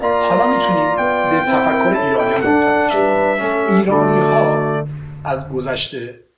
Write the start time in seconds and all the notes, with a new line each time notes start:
0.00 A#3 F4 D5 A#5
0.97 B3 G5
1.45 C4 E4 C5
1.70 A#4
1.93 C#4 A4 A5
2.18 G5
2.41 D4 F#5
2.89 G3 B4 E5
3.37 A3 C#4 A4
3.64 G4
3.86 D3 A3 F#4 D5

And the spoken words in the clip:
حالا می‌تونیم به تفکر ایرانیان مرتبطش بکنیم. ایرانی ها از گذشته